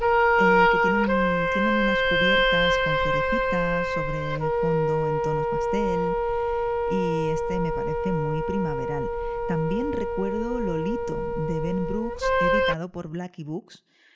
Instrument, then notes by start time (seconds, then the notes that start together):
oboe
0.00 A#4
1.08 C5
4.39 A#4
12.20 C5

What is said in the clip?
eh, que tiene tienen unas cubiertas con florecitas sobre fondo en tonos pastel, y este me parece muy primaveral. También recuerdo Lolito de Ben Brooks, editado por Blackie Books,